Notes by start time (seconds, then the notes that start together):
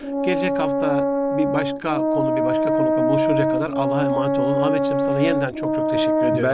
0.00 C#4
1.83 D#4
3.64 C#4
5.52 D#4